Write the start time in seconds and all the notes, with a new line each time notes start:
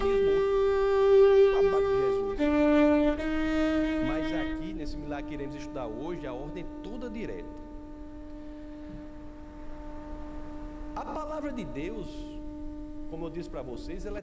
0.00 G4
2.37 D4
3.17 D#4
4.74 D4